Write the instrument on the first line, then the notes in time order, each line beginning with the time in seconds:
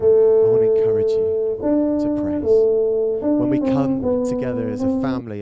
tuba
0.00 A3
1.62 D4
2.42 A3
3.21 D4
3.60 C4
4.02 B3
4.79 C4